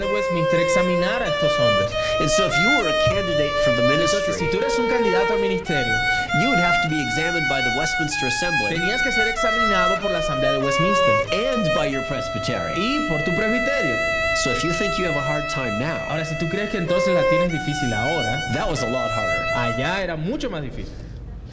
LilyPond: \new Staff \with { instrumentName = "violin" } { \time 4/4 \tempo 4 = 96 c''2 d''4 dis''4 | f''8 dis''8 d''2 ais'4~ | ais'4 fis''4 f''4 fis''4~ | fis''4 gis''4 fis''4 e''4 |
dis''4 cis''4 dis''4 e''4~ | e''1~ | e''2. c''4 | fis''2 e''2 | }